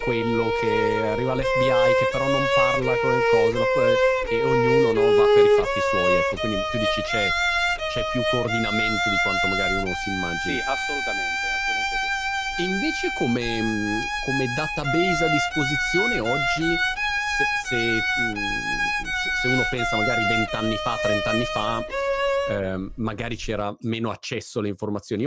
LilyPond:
\new Staff \with { instrumentName = "violin" } { \time 4/4 \tempo 4 = 85 ais'2 c''4 cis''4 | ais'4 c''4 ais'4 gis'4 | cis''4 dis''4 f''4 dis''4 | f''2 g''2~ |
g''2. gis''4~ | gis''4 f''4 fis''4 f''8 fis''8 | gis''4 fis''4 gis''4 fis''4 | f''4 dis''2 cis''4 | }